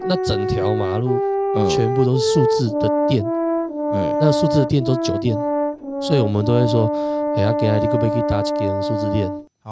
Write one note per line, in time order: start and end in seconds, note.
0.00 1.05 F#4
1.05 2.10 G4
2.11 2.64 A4
2.65 3.17 D4
3.17 3.68 E4
3.68 4.73 D4
4.75 5.25 E4
5.25 5.77 D4
5.81 6.33 C#4
6.33 9.47 D4